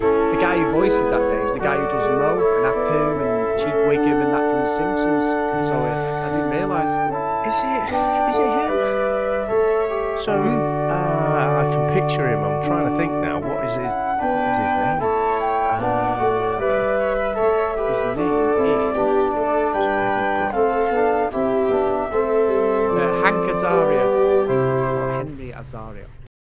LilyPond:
<<
  \new Staff \with { instrumentName = "flute" } { \time 4/4 \tempo 4 = 76 a'4 b'8 cis''8 d''4 cis''8 d''8 | e''4 fis''2.~ | fis''8 g''8 a''4 g''8 fis''8 e''4~ | e''4 d''2.~ |
d''4 e''8 fis''8 g''4 a''8 g''8 | fis''4 e''2 d''4~ | d''4 g''4 f''4 e''4~ | e''4 d''2 c''4 | }
  \new Staff \with { instrumentName = "viola" } { \time 4/4 e'2 a'2~ | a'1~ | a'2 d''2 | cis''4 a'2.~ |
a'2 b'4 cis''4 | d''4. cis''16 b'16 cis''8 b'8 a'4 | g'8 a'8 b'4 a'4 g'4 | a'2 g'2 | }
  \new Staff \with { instrumentName = "trombone" } { \time 4/4 cis'4 b4 fis'4 e'4~ | e'8 cis'8 d'2.~ | d'4 e'4 d'4 b'4 | a'8 g'8 fis'2.~ |
fis'4 e'4 d'4 e'4 | d'8 fis'8 b'4 a'8 g'8 fis'8 e'8 | d'2 c'8 d'8 e'8 d'8 | c'2 b4 e'4 | }
  \new Staff \with { instrumentName = "tuba" } { \time 4/4 a4 gis4 fis8 gis8 a8 b8 | cis'8 a8 d'2 d4 | d'4 cis'4 b8 a8 g4 | a4 d2. |
d'4 cis'4 b4 a4 | b8 a8 g4 a4 d'8 c'8 | b8 a8 g4 a8 b8 c'8 b8 | a8 g8 f4 g4 c4 | }
>>